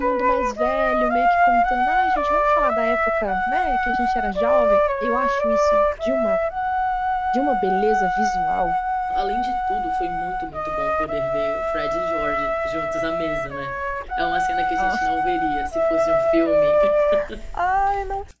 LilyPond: \new Staff \with { instrumentName = "flute" } { \time 4/4 \tempo 4 = 111 b'4 dis''4 f''4 fis''4 | d''4 e''4 fis''2 | d''4 cis''4 d''4 e''4 | fis''1~ |
fis''2.~ fis''8 dis''8~ | dis''8 e''2.~ e''8~ | e''4 cis''4 fis''2~ | fis''4 e''4. d''4. | }